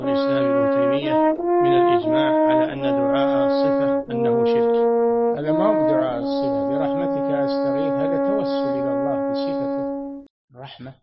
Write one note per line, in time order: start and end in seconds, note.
0.01 1.01 C#4
1.01 1.35 D#4
1.38 2.01 F4
2.01 2.69 D#4
2.70 4.04 C#4
4.08 5.39 A#3
5.39 6.07 D#4
6.09 10.27 C#4